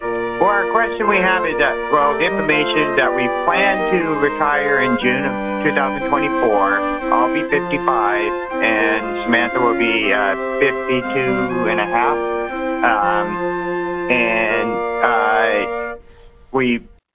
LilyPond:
<<
  \new Staff \with { instrumentName = "trumpet" } { \time 4/4 \tempo 4 = 120 d''2 c''4 d''4~ | d''8 dis''8 f''8 dis''8 d''4 dis''4 | c''4 f''4 g''2~ | g''2. a''4~ |
a''4 g''4 f''2 | e''2 f''4 gis''4 | g''2 a''2~ | a''4 f''2. | }
  \new Staff \with { instrumentName = "flute" } { \time 4/4 ais'2 c''4 ais'4~ | ais'4 c''4 g'2 | gis'8 ais'8 c''4 b'2 | c''4 d''4 c''2~ |
c''2.~ c''8 ais'8 | c''1 | d''4 c''2.~ | c''4 d''2. | }
  \new Staff \with { instrumentName = "viola" } { \time 4/4 f'1 | g'4 f'2 dis'4~ | dis'4 gis'4 d'2 | e'4 d'4 e'4 f'4~ |
f'4 e'4 f'8 e'8 f'4 | g'2 c'4 f'4~ | f'4 e'4 f'2~ | f'2 ais'2 | }
  \new Staff \with { instrumentName = "bassoon" } { \time 4/4 ais,4 ais4 a4 ais4 | a8 g8 a4 b4 c'8 ais8 | gis2 g2 | c'4 b4 c'4 f4 |
f'4 c'8 ais8 gis4 cis'4 | c'2 gis8 g8 f4 | ais4 c'4 f2~ | f4 ais2. | }
>>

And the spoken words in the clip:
well, our question we have is that well, the information is that we plan to retire in June of 2024. I'll be 55, and Samantha will be uh, 52 and a half. Um, and uh, we